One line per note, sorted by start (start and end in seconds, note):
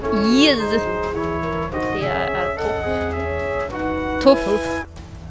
0.00 0.55 A3
0.00 0.56 C#4
0.00 0.27 E4
0.00 0.58 C#5
0.27 0.55 F#4
0.55 0.84 G#3
0.55 1.13 D#4
0.55 1.41 G#4
0.55 1.14 C5
0.85 1.12 F#3
1.12 1.69 E3
1.12 1.71 E4
1.12 1.71 C#5
1.41 1.68 A#4
1.68 1.99 D#3
1.68 1.99 F#4
1.68 1.97 C5
1.68 2.01 D#5
1.99 2.27 C#3
1.99 2.56 G#4
1.99 2.55 C#5
1.99 2.57 E5
2.27 2.84 C#4
2.55 2.83 A4
2.55 3.12 D#5
2.55 3.12 F#5
2.83 3.14 C4
2.83 3.69 G#4
3.12 3.72 C#4
3.12 3.69 C#5
3.12 3.69 E5
3.69 4.27 D#4
3.69 4.26 F#4
3.69 4.83 B4
3.69 4.27 F#5
4.26 4.83 E4
4.26 4.84 E4
4.26 4.84 G#5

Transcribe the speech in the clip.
yes! Det är tuff. Tuff. Tuff.